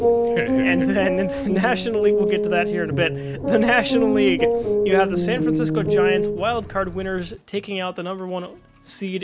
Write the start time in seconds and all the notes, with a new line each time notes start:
0.00 A#3
0.46 C4
0.99 C#4
1.47 F#3
1.92 G#3
2.89 C#3
3.43 C#4
3.88 C4
4.39 A#3
4.63 G#3
4.87 G3
5.11 F3
5.35 D#3
5.85 G#3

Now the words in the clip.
And then in the National League, we'll get to that here in a bit. The National League, you have the San Francisco Giants wild card winners taking out the number one seed